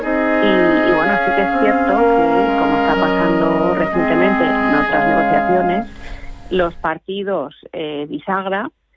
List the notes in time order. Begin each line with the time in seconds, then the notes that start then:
0.00 C4 D#4 G#4 D#5
0.99 C#4 F5
1.52 C4
1.96 A#3 A#4
2.46 G#3
2.94 F#3 D#5
3.91 G#3 C4 G#4
4.85 C#3 G#3 F5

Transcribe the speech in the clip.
y, y, bueno, sí que es cierto que, como está pasando recientemente en otras negociaciones, los partidos eh, bisagra